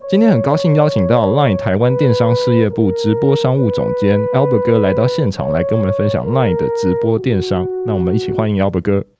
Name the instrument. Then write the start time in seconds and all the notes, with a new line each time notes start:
horn
0.00 C#5
1.78 B4
2.69 A#4
3.53 B4
5.35 C#5
6.23 A#4
7.16 F#4